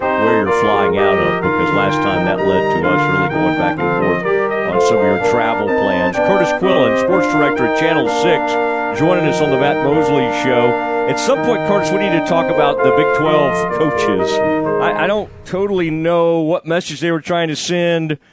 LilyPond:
<<
  \new Staff \with { instrumentName = "trumpet" } { \time 4/4 \tempo 4 = 127 c''4 d''4 dis''4 f''4 | g''4 ais''4 f''4 g''4 | f''8 dis''8 d''8 dis''8 f''2 | a''4 g''4 dis''4 f''4 |
g''4 f''2 g''4~ | g''4 f''2. | g''2. f''4 | dis''4 d''4 dis''4 c''4 | }
  \new Staff \with { instrumentName = "horn" } { \time 4/4 g'8 a'8 ais'2.~ | ais'1 | a'4 ais'4 c''4 ais'4~ | ais'8 c''8 d''4 c''4. ais'8~ |
ais'1~ | ais'1~ | ais'2 c''2 | ais'8 a'8 ais'2~ ais'8 gis'8 | }
  \new Staff \with { instrumentName = "trombone" } { \time 4/4 dis'4 f'4 g'4 f'4~ | f'8 dis'16 d'16 dis'4 f'4 dis'8 d'8 | c'4 g'4 f'8 dis'8 d'4 | dis'4 d'4 g'4 f'4 |
dis'4 d'2 dis'4~ | dis'4 d'2. | dis'2. f'4~ | f'2 dis'2 | }
  \new Staff \with { instrumentName = "tuba" } { \time 4/4 c'4 ais8 gis8 g8 f8 dis8 d8 | dis8 f8 g4 d4 dis4 | f4 g4 a4 ais4 | c'4 b4 c'4 d'4 |
dis'4 ais2 dis8 f8 | g8 dis8 ais2. | dis4 dis'8 d'8 c'8 ais8 a4 | f4 ais8 gis8 g8 dis8 gis4 | }
>>